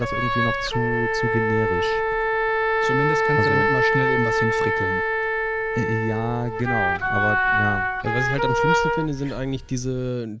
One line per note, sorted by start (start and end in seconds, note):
0.00 0.70 C#5
0.71 6.64 A4
6.64 6.99 G4
7.00 8.04 F#4
8.04 8.37 G#4
8.37 9.07 A#4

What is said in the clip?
das irgendwie noch zu, zu generisch. Zumindest kannst Also- du damit mal schnell eben was hinfrickeln. Ja, genau. Aber ja, Also was ich halt am schlimmsten finde, sind eigentlich diese